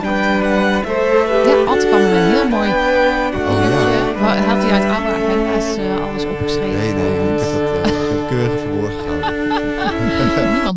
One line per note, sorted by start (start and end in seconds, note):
0.00 0.82 G3
0.00 0.83 D4
0.00 0.86 B4
0.00 0.42 G5
0.42 0.83 F#5
0.83 1.67 A3
0.83 1.28 A4
0.83 1.26 C5
0.83 1.65 E5
1.26 1.69 G4
1.26 1.67 B4
1.67 2.09 D4
1.67 2.09 F#4
1.67 2.49 A4
1.67 2.50 F#5
2.09 2.50 C#4
2.09 2.49 E4
2.49 3.33 B3
2.49 4.95 D4
2.49 3.32 B4
2.49 3.31 G5
3.31 4.15 A3
3.31 4.14 F#4
3.31 4.13 F#5
4.14 4.95 G3
4.14 4.96 B4
4.14 5.80 E5
4.95 5.77 A3
4.95 5.78 C#4
4.95 10.69 A4
5.77 9.06 D3
5.77 9.89 D4
5.77 9.90 F#5
9.08 9.89 D4
9.89 10.69 C#4
9.89 10.69 E4
9.89 10.69 E5